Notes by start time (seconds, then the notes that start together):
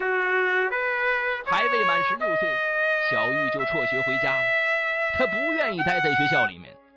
0.00 F#4
0.70 B4
1.46 C#5
2.20 D#5
3.58 E5
5.77 F#5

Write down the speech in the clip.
还未满十六岁，小玉就辍学回家了。他不愿意待在学校里面，